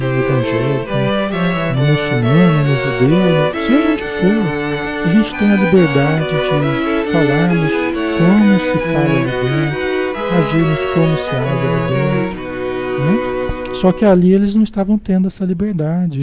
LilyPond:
<<
  \new Staff \with { instrumentName = "violin" } { \time 4/4 \tempo 4 = 136 c''2 d''4 e''4 | fis''4 e''4 fis''4 d''4 | e''4 fis''2. | g''4 fis''4 d''4 e''4 |
fis''4 gis''4 fis''2 | gis''4 fis''2 e''4~ | e''4 dis''4 cis''2 | b'1 | }
  \new Staff \with { instrumentName = "violin" } { \time 4/4 g'4 a'4 b'4 cis''4 | d''4 cis''2 b'4 | a'1 | b'4 cis''4 b'4. a'8~ |
a'4 gis'4 cis''4 b'4~ | b'8 cis''8 dis''4 b'2 | cis''4. b'4. ais'4 | fis'1 | }
  \new Staff \with { instrumentName = "viola" } { \time 4/4 e'2 g'2 | a'2 fis'2 | e'4 d'2.~ | d'4 cis'4 fis'4 e'4 |
d'4 e'2 dis'4 | e'4 fis'8 e'8 fis'4 gis'4 | fis'4. gis'16 a'16 gis'4 fis'8 e'8 | dis'1 | }
  \new Staff \with { instrumentName = "cello" } { \time 4/4 c'8 b8 a4 g4 f8 e8 | d4 a4 ais4 b4 | cis'4 d'4 d4 d'4 | b4 ais4 b4 cis'4 |
d'4 cis'8 b8 a4 b4 | e4 b8 cis'8 dis'4 gis4 | ais4 b4 e4 fis4 | b,1 | }
>>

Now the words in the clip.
no evangélico, no, no muçulmano, no judeu, no, seja onde for, a gente tem a liberdade de falarmos como se fala ali dentro, agirmos como se age ali dentro, né? Só que ali eles não estavam tendo essa liberdade.